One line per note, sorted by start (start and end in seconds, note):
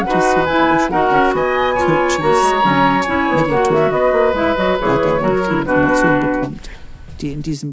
0.00 0.47 F#4
0.00 0.90 B4
0.00 0.43 F#5
0.08 0.48 D#4
0.45 0.90 E4
0.45 0.91 E4
0.45 0.88 G#5
0.89 1.10 D#4
0.89 1.76 F#4
0.89 1.34 A#4
0.89 1.32 F#5
1.10 1.32 C#4
1.32 2.19 B3
1.32 1.74 D#5
1.32 2.20 G#5
1.74 2.19 F4
1.74 3.90 C#5
2.20 2.41 A#3
2.20 2.61 F#4
2.20 3.02 A#5
2.41 2.62 G#3
2.61 3.06 F#3
2.61 3.04 C#4
3.02 3.28 C#4
3.02 3.49 E4
3.02 3.45 G#5
3.28 3.48 B3
3.48 3.91 A#3
3.48 4.33 F#4
3.48 3.71 F#5
3.72 3.91 E5
3.91 4.12 B3
3.91 5.21 B4
3.91 4.34 D#5
4.12 4.33 A#3
4.33 4.54 G#3
4.33 4.55 E4
4.33 4.56 E5
4.56 4.78 F#3
4.56 4.77 F#4
4.56 4.77 D#5
4.78 5.22 E3
4.78 5.20 G#4
4.78 5.64 C#5
5.20 5.64 F#3
5.20 5.41 F#4
5.20 5.65 A#4
5.47 5.65 E4
5.64 6.51 B2
5.64 6.52 D4
5.64 6.52 F#4
5.64 6.51 B4